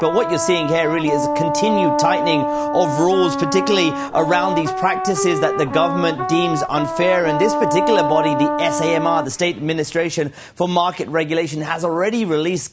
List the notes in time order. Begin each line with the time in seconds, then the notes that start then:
0.00 E4
1.03 D4
3.08 C#4
4.13 D4
4.65 F#4
5.14 G4
5.68 C#4
6.17 F#4
6.75 E4
7.22 D4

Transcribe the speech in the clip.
But what you're seeing here really is a continued tightening of rules, particularly around these practices that the government deems unfair. And this particular body, the SAMR, the State Administration for Market Regulation, has already released